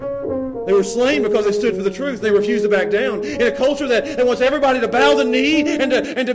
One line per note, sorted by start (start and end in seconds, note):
0.00 0.27 C#4
0.29 0.54 C4
0.54 1.09 A#3
1.10 1.65 G#3
1.65 2.20 F#3
2.21 3.32 G#3
3.33 4.94 C#4
4.94 5.49 A3
5.51 6.05 D4